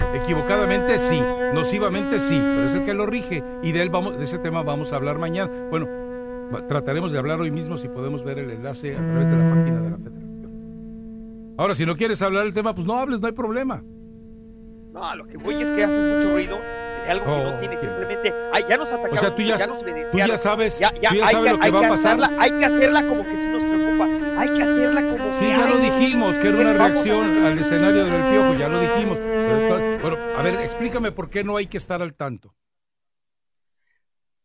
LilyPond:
\new Staff \with { instrumentName = "cello" } { \time 4/4 \tempo 4 = 62 b2 cis'4 b4~ | b1~ | b4~ b16 e4 a4.~ a16~ | a1 |
d'4 ais2.~ | ais2 dis'4 d'4 | dis'4 d'4 c'4 d'4 | dis'8 d'8 c'8 ais8 a4 ais4 | }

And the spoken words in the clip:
Equivocadamente, sí. Nocivamente, sí. Pero es el que lo rige y de él vamos, de ese tema vamos a hablar mañana. Bueno, trataremos de hablar hoy mismo si podemos ver el enlace a través de la página de la Federación. Ahora, si no quieres hablar del tema, pues no hables, no hay problema. No, lo que voy es que haces mucho ruido de algo que Oh, no tiene. que la- Simplemente, ay, ya nos atacaron, O sea, tú mucho, ya- nos tú evidenciaron. ya sabes- ya, tú ya sabes lo que va a pasar. hacerla- hay que hacerla como que sí nos preocupa. Hay que hacerla como Sí, que. ya ay, lo sí, dijimos, que era eh, una reacción hacer- al escenario del piojo, ya lo dijimos. Pero entonces, bueno, a ver, explícame por qué no hay que estar al tanto.